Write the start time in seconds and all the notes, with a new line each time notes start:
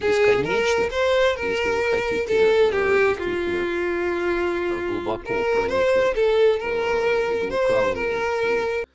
0.01 G#4
0.44 A#4
0.90 C5
1.35 A#4
2.27 A4
2.71 G4
3.18 F4
5.25 A#4
5.68 C5
6.15 A4
6.59 A#4
7.50 C5
7.94 A#4